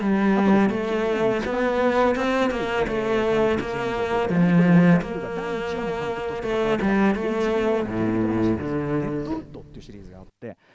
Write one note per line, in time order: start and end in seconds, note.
0.00 0.69 G3
0.69 1.41 A3
1.45 2.15 B3
2.15 2.50 C4
2.50 2.86 A#3
2.87 3.58 A3
3.60 4.29 A#3
4.29 5.01 F3
5.01 6.43 A#3
6.43 6.79 A3
6.81 7.15 G3
7.15 7.86 A3
7.87 8.58 A2
8.58 9.30 D3